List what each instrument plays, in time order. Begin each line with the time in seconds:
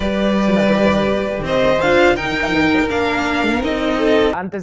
0.00 cello G3, viola G4, violin B4 D5
1.42 cello C4, violin C5 D#5
1.81 cello D4, viola F4, violin F5
2.15 cello D#4, viola D#4, violin A#4 G5
2.89 cello A#3, viola D4, violin F5
3.61 cello C4, viola D#4, violin D#5
3.97 violin A4